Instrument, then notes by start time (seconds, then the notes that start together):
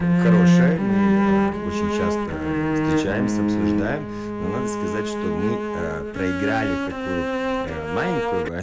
cello
0.00 F3
0.78 G3
1.52 G#3
2.31 D#3
3.07 G#2
3.87 G#3
6.14 C#4
6.91 C4
7.69 A#3